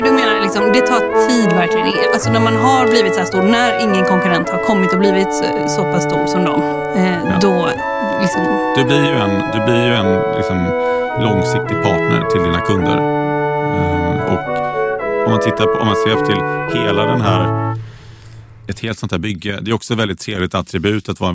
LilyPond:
<<
  \new Staff \with { instrumentName = "trumpet" } { \time 4/4 \tempo 4 = 108 a'4 b'4 cis''4. d''8 | e''2 fis''4 d''4 | e''4 fis''2.~ | fis''4 gis''4 a''2 |
gis''2 fis''2~ | fis''4 e''4 cis''4 fis''4~ | fis''2. e''8 d''8 | cis''4 b'2 a'4 | }
  \new Staff \with { instrumentName = "horn" } { \time 4/4 e'2. a'8 gis'8 | a'2 cis''4 b'4 | a'1~ | a'4 b'4 cis''4 b'4~ |
b'4 cis''2 b'4 | a'4 gis'4 a'2~ | a'2 d''8 cis''8 b'4 | a'2 gis'4 e'4 | }
  \new Staff \with { instrumentName = "trombone" } { \time 4/4 cis'4 b4 a8 gis8 a8 b8 | cis'2 fis'2 | e'4 d'2.~ | d'2 e'4 fis'4 |
e'1 | dis'4 e'2 d'4~ | d'4. e'8 fis'4 e'4~ | e'4 fis'4 e'8 d'8 cis'4 | }
  \new Staff \with { instrumentName = "tuba" } { \time 4/4 a4 gis4 a2 | a,4 a4 ais4 b4 | cis'4 d'4 d4 d'4 | cis'4 b4 cis'4 dis'4 |
e'8 dis'8 cis'8 b8 a4 b4 | b,4 e4 a4 d4~ | d4 d'8 cis'8 b8 a8 gis4 | a4 d4 e4 a,4 | }
>>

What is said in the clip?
Du menar liksom, det tar tid verkligen. Alltså när man har blivit så här stor, när ingen konkurrent har kommit och blivit så, pass stor som dem. Eh, Då liksom, Du blir ju en, du blir ju en liksom, långsiktig partner till dina kunder. Eh, och om man, tittar på, om man ser till hela den här, ett helt sånt här bygge, det är också ett väldigt trevligt attribut att vara en